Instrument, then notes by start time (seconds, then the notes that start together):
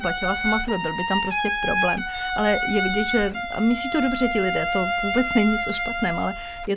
violin
0.00 F#5
0.67 A#5
1.30 G#5
1.97 F#5
3.33 F5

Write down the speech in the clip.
platila sama sebe. Byl by tam prostě problém. Ale je vidět, že a myslí to dobře ti lidé, to vůbec není nic o špatném, ale je